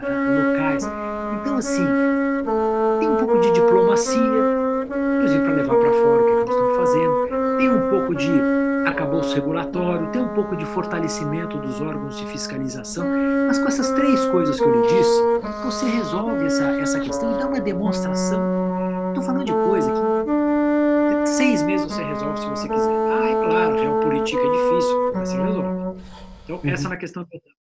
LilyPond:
\new Staff \with { instrumentName = "bassoon" } { \time 4/4 \tempo 4 = 74 cis'4 gis4 cis'4 a4 | ais4 c'4 cis'4 ais4 | b4 c'4 cis'4 cis4 | gis1 |
cis'4 c'4 ais4 gis4 | cis'4 cis4 fis2 | a4 d'2 gis4 | a2 b4 fis4 | }